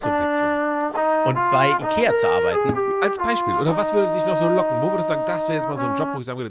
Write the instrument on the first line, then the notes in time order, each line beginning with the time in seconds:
trombone
0.02 D4
0.95 D#4
1.35 F4
1.82 D#4
2.08 A#4
2.52 G#4
2.74 G4
3.18 F4
3.70 D#4
5.75 C#4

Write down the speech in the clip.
zu wechseln? Und bei Ikea zu arbeiten, Als Beispiel. Oder was würde dich noch so locken? Wo würdest du sagen, das wäre jetzt mal so ein Job, wo ich sagen würde,